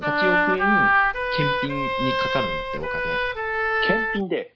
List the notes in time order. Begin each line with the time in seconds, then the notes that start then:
0.01 D4
0.58 G4
1.13 B4
1.68 C5
2.82 B4
3.35 A4